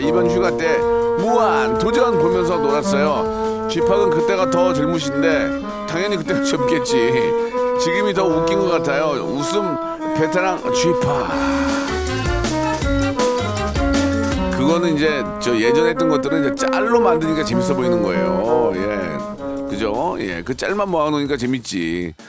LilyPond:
\new Staff \with { instrumentName = "bassoon" } { \time 4/4 \tempo 4 = 96 ais,4 ais4 a4 ais4 | a8 g8 a4 ais4 c'4 | cis'4 gis4 cis'8 b8 ais4 | b4 e2 e'4 |
dis'4 b4 cis'4 fis'8 f'8 | dis'8 cis'8 b8 gis8 cis'4 fis4 | gis4 ais8 c'8 cis'8 c'8 ais8 gis8 | fis8 f8 fis8 dis8 gis4 cis4 | }